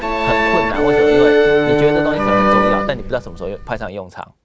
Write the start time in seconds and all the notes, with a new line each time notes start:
0.00 A3 E4 C#5 A5
0.72 D4 A4 F#5
1.45 D3
2.14 G3 B4 D5